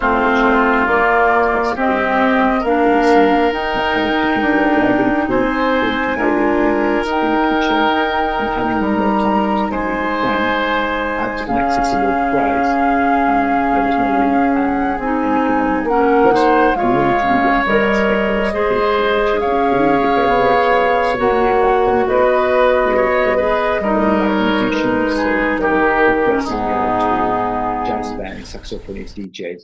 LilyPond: <<
  \new Staff \with { instrumentName = "flute" } { \time 4/4 \tempo 4 = 68 c''4 d''4 dis''4 f''4 | g''2 gis''2 | g''2 ais''4 gis''4~ | gis''4 f''2.~ |
f''8 fis''8 gis''4 fis''4 f''4 | dis''2 f''2 | fis''4 dis''2~ dis''8 cis''8 | b'4 ais'4 gis'2 | }
  \new Staff \with { instrumentName = "oboe" } { \time 4/4 f'2 g'4 ais'4~ | ais'2 c''4 ais'4~ | ais'2. c''4~ | c''4 gis'2.~ |
gis'2 ais'8 c''8 cis''4~ | cis''4 c''4 cis''2~ | cis''4 b'4 cis''8 b'8 ais'4~ | ais'8 gis'8 g'4 dis'2 | }
  \new Staff \with { instrumentName = "clarinet" } { \time 4/4 c'4 ais4 c'4 d'4 | dis'2. f'4 | dis'1~ | dis'4 cis'2.~ |
cis'4 dis'4 cis'8 dis'8 f'8 cis'8 | ais'4 gis'2. | fis'2~ fis'8 gis'8 dis'4~ | dis'4.~ dis'16 cis'16 b2 | }
  \new Staff \with { instrumentName = "bassoon" } { \time 4/4 a4 ais4 c'4 ais4 | dis'4 d'4 c'4 d'4 | dis'2 g4 gis4~ | gis4 cis2. |
cis'4 c'4 ais4 gis4 | g4 gis4 cis'4 b4 | ais4 b2 g4 | gis4 dis4 gis,2 | }
>>